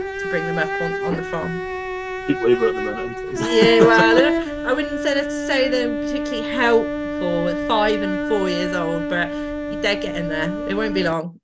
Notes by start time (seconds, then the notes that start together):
0.00 G4
1.14 F#4
3.35 E4
4.43 D4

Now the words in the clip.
to bring them up on on the farm. Cheap labour at the minute. yeah, well, I wouldn't say necessarily they're particularly helpful five and four years old, but they're getting there. It won't be long.